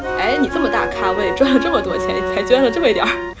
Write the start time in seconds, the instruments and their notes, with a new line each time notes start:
0.00 double bass D#4, clarinet F#4 F#5, horn C5
0.27 horn A#4
0.47 double bass C#4, clarinet F4 G#5, horn C#5
0.72 double bass B3
0.91 double bass A#3, clarinet F#4 A#5
1.19 double bass B3
1.39 double bass C#4, clarinet F4 G#5
1.86 double bass F#3, clarinet F#4 A#5
2.92 clarinet F4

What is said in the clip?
哎，你这么大咖位，赚了这么多钱，才捐了这么一点儿，